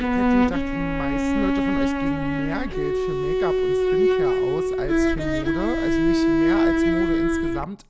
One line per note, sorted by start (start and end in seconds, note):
0.00 0.52 B3
0.52 2.70 C#4
2.72 4.88 F#4
4.88 5.16 E4
5.18 5.44 D#4
5.44 7.62 E4